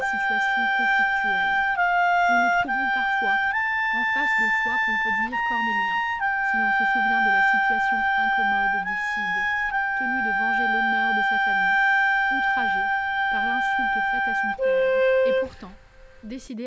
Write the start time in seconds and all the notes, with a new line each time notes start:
0.00 G5
1.76 F5
2.67 G5
3.52 A5
5.31 A#5
6.20 G5
8.84 G#5
9.71 G5
14.57 C5